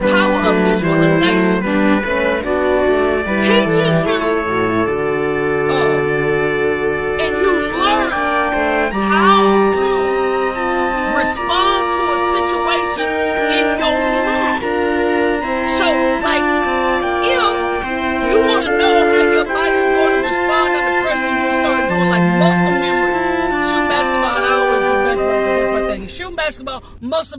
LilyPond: <<
  \new Staff \with { instrumentName = "trumpet" } { \time 4/4 \tempo 4 = 74 b'4 c''4 b'4 d''4~ | d''4 cis''4 d''2~ | d''2 g''4 ais''4~ | ais''4 a''4 ais''2 |
g''4 a''4 ais''2 | a''4 g''2 f''4 | g''4 a''4 g''4 a''4~ | a''2 g''4 dis''4 | }
  \new Staff \with { instrumentName = "viola" } { \time 4/4 d'4 e'4 d'8 b'8 fis'4 | b'8 a'16 g'16 a'2.~ | a'2 d''8 c''8 d''4 | dis''2 d''2 |
ais'4 c''4 ais'4 c''4 | d''2 c''8 ais'8 a'4 | c''1~ | c''4 d''2 c''4 | }
  \new Staff \with { instrumentName = "horn" } { \time 4/4 b8 a8 g8 a8 b8 cis'8 d'4 | e'4. fis'16 e'16 fis'2~ | fis'4. e'8 d'4 g'4~ | g'4 f'8 dis'8 f'2 |
dis'2 f'4 c'4 | f'2 e'4 f'4 | g'4 f'4 e'4 f'4~ | f'2 g'2 | }
  \new Staff \with { instrumentName = "cello" } { \time 4/4 g8 fis8 e8 fis8 g8 a8 b8 a8 | g8 e8 a8 a,8 d2~ | d4 d'8 c'8 ais8 a8 g4 | c'2 ais2 |
dis'8 d'8 c'4 d'4 e'4 | d'8 c'8 ais4 c'4 d'4 | e'4 f'4 c'4 f4 | f'8 e'8 d'8 c'8 b4 c'4 | }
>>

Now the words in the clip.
power of visualization teaches you um and you learn how to respond to a situation in your mind. So, like, if you want to know how your body is going to respond under pressure, you start doing like muscle memory. Shooting basketball, I always do basketball because that's my thing. Shooting basketball, muscle